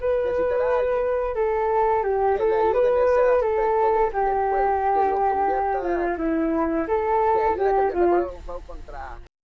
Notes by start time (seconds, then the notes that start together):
0.00 B4
1.34 A4
2.03 G4
2.39 A4
2.73 B4
3.41 A4
4.13 G4
5.82 F4
6.17 E4
6.87 A4
7.56 G4
7.92 F4